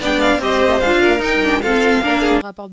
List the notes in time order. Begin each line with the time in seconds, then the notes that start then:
0.00 B3 D4 D5 G5
0.20 F5
0.38 C4 G4 C5 D#5
0.80 D4 F4 F5
1.01 A#4
1.18 D#4 G5
1.43 D4
1.61 C4 F4 A4 F5
2.01 A#3 D4 A#4
2.20 G#4